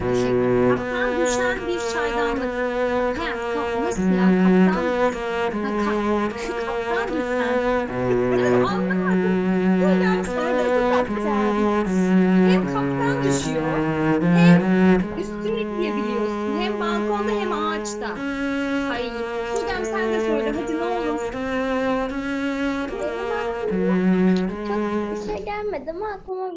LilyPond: \new Staff \with { instrumentName = "cello" } { \time 4/4 \tempo 4 = 76 b,4 b4 ais4 b4 | ais4 fis4 b8 ais8 gis4 | ais4 b4 b,4 fis4~ | fis4 b4 gis4 fis4 |
cis4 dis4 f8 fis8 gis4~ | gis2. cis'4 | ais4 a4 ais4 c'4 | cis'4 ais4 fis4 gis4 | }